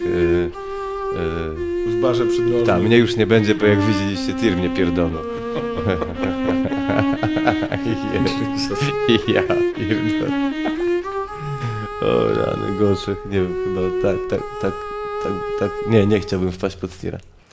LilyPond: \new Staff \with { instrumentName = "viola" } { \time 4/4 \tempo 4 = 117 f'4 g'2 f'4~ | f'2~ f'8 dis'8 d'4 | c'2 ais2 | c'4 cis'4 dis'4 cis'4~ |
cis'4 gis'4 fis'8 f'8 dis'4 | cis'8 dis'8 f'8 g'8 gis'2~ | gis'2 fis'2 | gis'1 | }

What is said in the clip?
e, e, w barze przydrożnym. Tak, mnie już nie będzie, bo jak widzieliście, tir mnie pierdolnął. Ja pierdolę. O rany, gorzech, nie wiem, chyba tak, tak, tak, tak, tak. Nie, nie chciałbym wpaść pod tira.